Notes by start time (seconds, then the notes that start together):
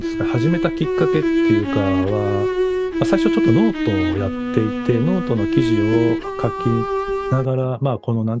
0.02 E4
0.82 F#4
1.21 E4
1.63 C#4
2.09 F#4
2.92 E4
3.73 D#4
4.16 B3
5.36 E4
6.22 G4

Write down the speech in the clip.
ですか、始めたきっかけっていうかは、最初ちょっとノートをやっていて、ノートの記事を書きながら、まあ、この、なん。